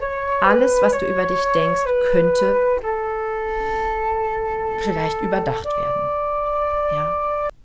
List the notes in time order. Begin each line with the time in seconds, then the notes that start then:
0.00 C#5
0.45 B4
0.92 C#5
1.85 B4
2.83 A4
5.64 D5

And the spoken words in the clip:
alles, was du über dich denkst, könnte vielleicht überdacht werden. Ja,